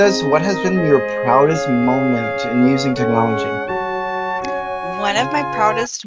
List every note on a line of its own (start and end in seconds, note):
0.00 0.76 C4
0.00 0.73 D#4
0.00 0.38 G#4
0.00 1.48 D#5
0.38 0.75 A#4
0.74 1.50 G#3
0.74 2.94 G#4
0.74 1.49 C5
1.48 2.58 C#4
1.48 5.52 C#5
1.48 2.94 F5
2.58 2.95 B3
2.95 3.29 A3
2.95 3.67 C#4
2.95 3.68 F#5
3.29 3.66 G#3
3.67 4.41 F#3
3.67 5.14 F#4
3.67 4.41 A5
4.42 5.15 C#4
4.42 5.86 G#5
5.15 5.86 C#3
5.15 5.86 F4
5.52 5.86 B4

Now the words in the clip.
us what has been your proudest moment in using technology? One of my proudest